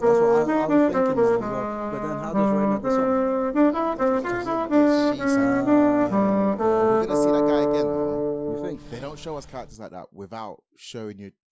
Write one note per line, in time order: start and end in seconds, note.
0.00 0.46 A#3
0.46 0.68 D#4
0.68 0.91 D4
0.92 1.15 C4
1.15 1.39 A#3
1.39 2.32 G#3
2.32 2.79 G3
2.82 3.53 C4
3.54 3.73 D4
3.73 3.96 E4
3.98 4.21 C4
4.23 4.45 F4
4.45 4.68 E4
4.69 5.16 D4
5.17 5.64 C#4
5.64 6.10 D4
6.10 6.57 G3
6.57 7.05 A3
7.07 8.72 D3